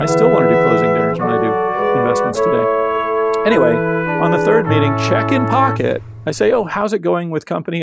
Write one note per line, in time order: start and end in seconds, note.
0.00 1.18 E3
0.00 1.19 G#4
0.00 1.15 E5
0.06 1.18 B3
1.18 1.76 F#3
1.18 2.33 F#4
1.18 1.74 A4
1.18 2.34 D5
1.74 2.33 G#3
1.74 2.32 B4
2.32 3.49 A3
2.32 4.06 E4
2.32 2.90 C#5
2.32 3.49 C#5
2.92 4.08 A4
3.49 4.67 E3
3.49 4.65 B4
4.06 4.63 D4
4.06 4.64 G#4
4.64 5.82 A2
4.64 5.81 C#4
4.64 5.80 E4
4.64 5.80 A4